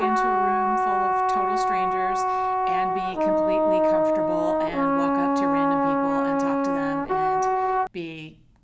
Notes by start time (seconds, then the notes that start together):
0.00 F#4
3.14 D#4
4.72 C#4
7.09 F#4